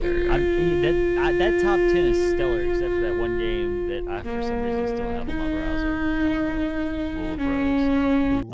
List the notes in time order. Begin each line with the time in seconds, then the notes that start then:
0.02 F4
4.23 A#3
5.28 D#4
7.37 C#4